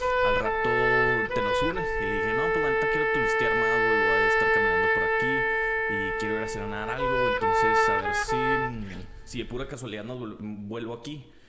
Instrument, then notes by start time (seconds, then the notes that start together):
oboe
0.00 B4
0.43 A4
1.29 B4
1.74 A4
6.98 B4
7.41 A4
8.02 G#4
8.28 A4